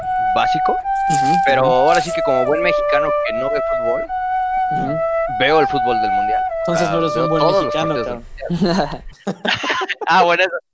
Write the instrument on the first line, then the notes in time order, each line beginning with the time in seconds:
flute
0.00 F#5
0.83 G5
1.63 F#5
2.06 E5
2.45 D5
3.25 E5
4.06 F#5
4.86 E5
5.27 F#5
5.48 G5
5.68 F#5
6.49 E5
6.89 D5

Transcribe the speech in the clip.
básico, pero ahora sí que como buen mexicano que no ve fútbol, veo el fútbol del mundial. Entonces no eres un buen mexicano, ah, bueno, eso.